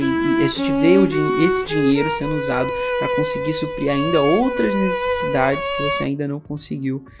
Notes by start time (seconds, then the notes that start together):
0.00 E4
0.56 C#4
1.10 F#4
1.68 G#4
1.94 A#4
2.21 B4
3.86 C#5
4.41 B4
5.50 C#5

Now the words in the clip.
E, e a gente vê o, esse dinheiro sendo usado para conseguir suprir ainda outras necessidades que você ainda não conseguiu